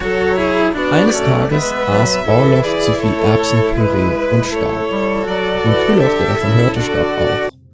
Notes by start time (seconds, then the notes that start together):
0.00 F#3 F#4 A4 C#5
0.35 E4 G#4
0.73 B3 D4 F#4 D5
1.12 A3 C#4
1.49 G#3 B3 B4 E5
1.88 F#3
2.24 E3 E4 A4
2.62 G#4 D5
2.98 A3 A4 C#5
3.74 G#3 B4
4.49 A3 A4 C#5
4.90 G3
5.22 F#3 F#4 D5
5.63 E3
5.99 D3 G4 E5
6.38 C#3 E4
6.75 D3 F#4 D5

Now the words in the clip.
Eines Tages aß Orlov zu viel Erbsenpüree und starb. Und Krylov, der davon hörte, starb auch.